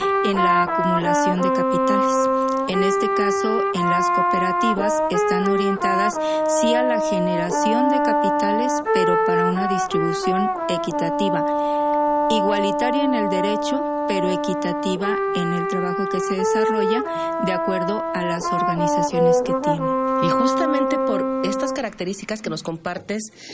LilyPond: \new Staff \with { instrumentName = "trombone" } { \time 4/4 \tempo 4 = 88 g'8 f'8 e'8 d'8 c'2 | g'4. f'4. dis'8 gis'8 | g'8 f'8 dis'2 d'4~ | d'4 a'4 fis'8 g'8 fis'8 e'8 |
d'1~ | d'2 g'2 | a'4 e'2 f'8 d'8 | b8 c'16 d'16 c'2. | }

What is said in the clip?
en la acumulación de capitales. En este caso, en las cooperativas están orientadas sí a la generación de capitales, pero para una distribución equitativa, igualitaria en el derecho, pero equitativa en el trabajo que se desarrolla de acuerdo a las organizaciones que tienen. Y justamente por estas características que nos compartes,